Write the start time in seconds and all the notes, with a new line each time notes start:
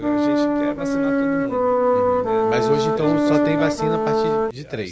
0.00 D4
0.75 C#4
1.49 B3
2.23 A3
3.01 D4
3.77 A3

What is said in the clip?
A gente quer vacinar todo mundo. Uhum. Né? Mas hoje, então, só tem vacina a partir de três?